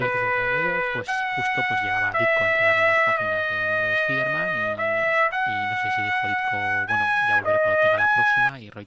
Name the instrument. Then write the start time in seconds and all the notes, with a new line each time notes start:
trumpet
0.00 B4
1.07 F#5
2.13 E5
3.17 D#5
4.77 E5
5.31 F#5
6.87 G#5
7.44 D#5
7.97 G#5